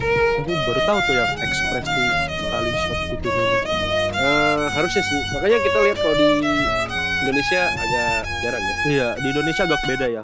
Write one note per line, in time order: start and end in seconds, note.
0.00 0.45 A#4
0.48 0.92 D#5
0.92 1.36 F5
1.36 1.82 F#5
1.85 2.28 F5
2.28 3.19 D#5
3.24 3.65 C#5
3.65 4.11 D#5
4.13 4.57 F5
4.57 5.48 F#5
5.49 5.95 C#5
5.95 6.41 D5
6.42 6.88 E5
6.89 7.32 F#5
7.32 7.76 G#5
7.76 8.22 A5
8.24 9.15 G#5
9.16 10.08 F#5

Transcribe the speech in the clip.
Tapi baru tahu tuh yang express tuh sekali shot gitu minum. Eh, harusnya sih. Makanya kita lihat kalau di Indonesia agak jarang ya. Iya, di Indonesia agak beda ya.